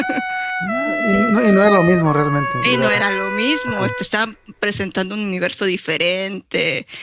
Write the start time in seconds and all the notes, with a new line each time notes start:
0.00 F#5
0.67 E5
1.35 D#5
2.04 C#5
2.72 B4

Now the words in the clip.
No, no, y, no, y no era lo mismo realmente. y no era lo mismo. Ajá. Te estaban presentando un universo diferente.